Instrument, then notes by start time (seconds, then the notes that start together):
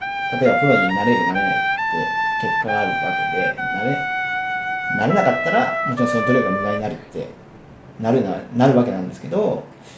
trumpet
0.00 G5
0.45 F5
0.88 A#5
1.34 G5
1.77 A5
2.67 G5
3.56 F#5
5.08 E5
5.96 D5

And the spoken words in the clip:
例えばプロになれるなれないって結果があるわけでなれなれなかったらもちろんその努力が無駄になるってなるななるわけなんですけど